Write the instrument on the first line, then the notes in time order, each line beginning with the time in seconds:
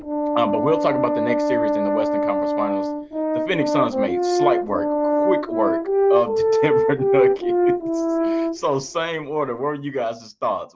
horn
0.00 D4
3.11 D#4
3.51 D4
3.90 C4
4.06 F4
4.69 D4
5.45 E4
5.84 G4
6.25 A4
6.98 G4
7.40 F4
7.79 E4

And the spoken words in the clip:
Um, but we'll talk about the next series in the Western Conference Finals. The Phoenix Suns made slight work, quick work of the Denver Nuggets. so same order. What are you guys' thoughts?